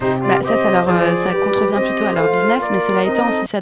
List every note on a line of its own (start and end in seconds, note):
0.00 0.40 C3
0.00 0.20 D#4
0.00 0.45 G4
0.00 0.20 C5
0.20 0.42 F4
0.20 0.44 D5
0.40 0.84 C4
0.40 0.87 G4
0.40 1.32 C5
0.40 0.87 D#5
0.87 1.30 F3
0.87 1.30 G#4
0.87 1.73 D5
1.30 1.74 G3
1.30 2.17 G4
1.30 1.75 B4
1.73 2.16 C4
1.73 2.60 C5
1.73 2.15 D#5
2.15 2.58 A3
2.15 3.05 F4
2.15 2.58 F5
2.58 3.02 A#3
2.58 3.25 A#4
2.58 3.03 D5
3.03 3.46 C4
3.03 3.46 D#4
3.03 3.46 D#5
3.25 3.46 A4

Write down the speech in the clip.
bah, Ça, ça, leur, ça contrevient plutôt à leur business, mais cela étant, si ça